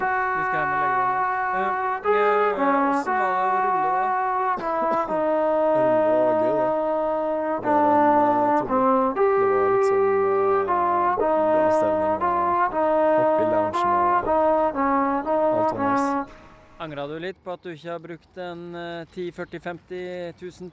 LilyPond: \new Staff \with { instrumentName = "trombone" } { \time 4/4 \tempo 4 = 118 fis'1 | gis'4 cis'4 fis'2~ | fis'4 e'4 dis'2~ | dis'2. d'4~ |
d'4 c'4 g'2~ | g'4 f'4 dis'2 | f'4 dis'2 f'4 | dis'4 cis'4 dis'4 cis'4 | }